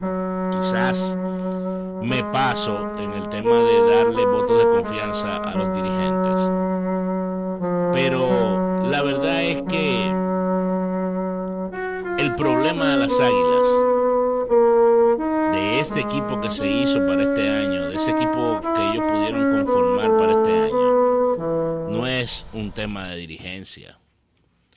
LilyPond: \new Staff \with { instrumentName = "bassoon" } { \time 4/4 \tempo 4 = 87 fis2. gis4~ | gis4 ais4 b8 ais8 gis4 | fis2. f4 | fis4 cis4 fis2~ |
fis4 fis'8 f'8 dis'8 cis'8 b4~ | b4 ais4 dis'4 gis4 | cis'2 dis'4 e'8 dis'8 | cis'8 b8 a4 b4 e4 | }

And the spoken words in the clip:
Quizás me paso en el tema de darle votos de confianza a los dirigentes. Pero la verdad es que el problema de las águilas, de este equipo que se hizo para este año, de ese equipo que ellos pudieron conformar para este año, no es un tema de dirigencia.